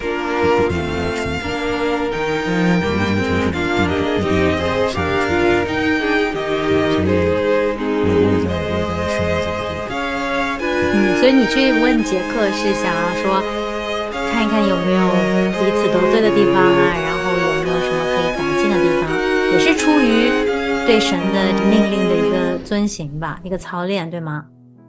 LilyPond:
<<
  \new Staff \with { instrumentName = "violin" } { \time 4/4 \tempo 4 = 85 ais'4 f''2 g''4~ | g''4 f''8 dis''4. f''4 | g''4 dis''4 c''4 gis'4 | dis''2 f''4 gis''4 |
g''4 gis''2 dis''4 | f''8 dis''2~ dis''8 cis''4 | fis''4 gis''2 fis''4 | gis''8 fis''8 f''4 dis''2 | }
  \new Staff \with { instrumentName = "violin" } { \time 4/4 f'2 ais'2~ | ais'4 f'8 g'16 gis'16 g'8 c''8 ais'4~ | ais'8 gis'8 g'4 gis'4 dis'4 | c''2 cis''4 b'8 ais'8~ |
ais'4 c''2. | cis''2 c''4 gis'4 | cis''4 dis''4 cis''8 b'8 ais'4 | gis'2 ais'4 gis'4 | }
  \new Staff \with { instrumentName = "viola" } { \time 4/4 d'4 c'4 d'4 dis'4 | ais8 c'8 d'4 dis'8 gis'8 g'8 f'8 | dis'8 d'16 dis'2~ dis'16 c'4 | gis'2. f'4 |
dis'2. gis'4~ | gis'4 ais'4 gis'8 fis'8 f'4 | fis'2 f'4 fis'4 | dis'4 cis'2 c'4 | }
  \new Staff \with { instrumentName = "cello" } { \time 4/4 ais4 a4 ais4 dis8 f8 | g8 gis8 ais4 c'4 d'4 | dis'4 dis4 gis2~ | gis2 cis'4 d'4 |
dis'4 gis2. | cis'4 fis4 gis4 cis4 | ais4 b4 cis'4 dis'4 | c'4 cis'4 g4 gis4 | }
>>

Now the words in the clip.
是不可以离开群体的。对，一个基督徒是一定是必定要在信仰的群体当中。对，所以我也我也在我也在训练自己这一点。嗯，所以你去问杰克是想要说，看一看有没有彼此得罪的地方啊，然后有没有什么可以改进的地方，也是出于对神的命令的一个遵行吧，一个操练，对吗？